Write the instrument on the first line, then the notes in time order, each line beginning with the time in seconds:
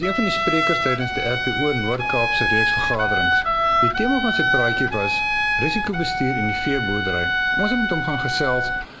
oboe
0.02 E5
0.99 F#5
1.99 G#5
2.98 F#5
3.44 E5
3.93 F#5
4.91 G#5
5.92 F#5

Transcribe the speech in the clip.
een van die sprekers tydens die RPO Noord-Kaap se reeks vergaderings. Die tema van sy praatjie was risikobestuur in die veeboerdery. Ons het met hom gaan gesels